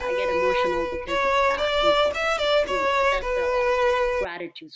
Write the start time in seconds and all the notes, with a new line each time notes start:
0.00 B4
1.07 C#5
1.57 D5
2.14 E5
2.38 D5
2.67 C#5
3.21 B4